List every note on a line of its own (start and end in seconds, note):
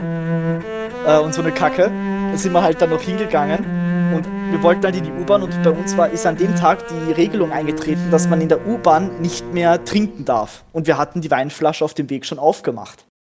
0.00 0.61 E3
0.62 0.90 A3
0.90 1.20 B3
1.20 1.80 C4
1.80 2.41 G3
2.42 2.72 C4
2.73 3.03 B3
3.04 3.33 A3
3.33 3.63 G3
3.64 4.23 F3
4.23 4.83 G3
4.84 5.45 C3
5.47 5.74 F3
5.74 6.04 G3
6.06 6.36 A3
6.37 6.66 F3
6.66 7.25 A#3
7.25 7.85 D#3
7.88 8.48 F3
8.48 10.30 A#2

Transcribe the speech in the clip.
äh, und so eine Kacke. Da sind wir halt dann noch hingegangen und wir wollten halt in die U-Bahn und bei uns war, ist an dem Tag die Regelung eingetreten, dass man in der U-Bahn nicht mehr trinken darf. Und wir hatten die Weinflasche auf dem Weg schon aufgemacht.